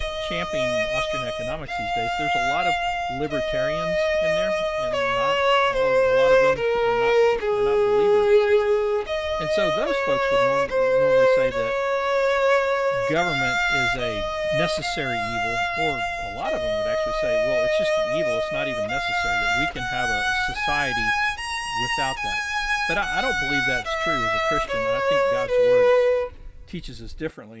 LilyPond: \new Staff \with { instrumentName = "violin" } { \time 4/4 \tempo 4 = 73 dis''2 f''2 | dis''2 cis''4 c''4 | ais'4 gis'2 dis''4 | cis''4 c''4 cis''2 |
f''4 dis''4 f''2 | dis''2. f''4 | fis''4 gis''4 ais''4 gis''4 | fis''4 e''4 cis''4 b'4 | }